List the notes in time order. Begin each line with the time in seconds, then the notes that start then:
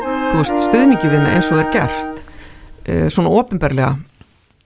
0.00 C4 D#4 C5 G#5
0.44 D4 F4 A#4 F5
0.87 D#4 G5